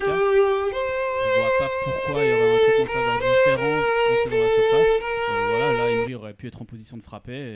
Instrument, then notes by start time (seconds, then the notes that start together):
violin
0.00 G4
0.72 C5
2.14 A4
2.87 A#4
3.20 C5
3.56 A#4
4.30 A4
5.00 A#4